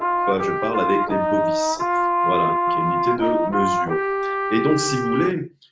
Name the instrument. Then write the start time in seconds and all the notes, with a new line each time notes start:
trombone
0.00 F4
0.39 G4
0.73 F4
1.10 D#4
1.78 F4
3.19 D#4
3.52 F4
3.89 G4